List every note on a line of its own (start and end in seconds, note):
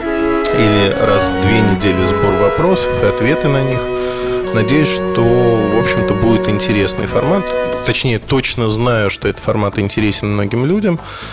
0.00 0.46 C#4
0.00 0.45 E4
0.00 0.90 G#4
0.00 0.88 E5
0.45 0.90 B3
0.45 0.89 D#4
0.90 1.35 A#3
0.90 1.79 C#4
0.90 1.31 C#5
0.90 1.80 F#5
1.31 1.79 F#3
1.31 1.76 A#4
1.79 2.22 G#3
1.79 2.67 G#4
1.79 4.44 B4
1.79 2.68 E5
2.22 2.66 A#3
2.67 3.55 B3
2.67 7.96 F#4
2.67 4.43 D#5
3.55 4.42 B2
4.42 7.07 F#3
4.42 7.08 A#4
4.42 7.08 C#5
7.08 7.96 B3
7.08 7.96 B4
7.08 7.97 D#5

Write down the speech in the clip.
или раз в две недели сбор вопросов и ответы на них. Надеюсь, что, в общем-то, будет интересный формат. Точнее, точно знаю, что этот формат интересен многим людям.